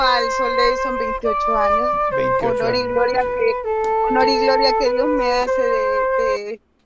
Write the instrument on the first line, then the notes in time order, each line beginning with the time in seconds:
flute
0.00 C5
1.23 D5
2.11 C5
2.44 B4
3.64 A4
4.84 B4
5.46 C5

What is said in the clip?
al sol de hoy son 28 años. 28 honor y gloria que honor y gloria que Dios me hace de,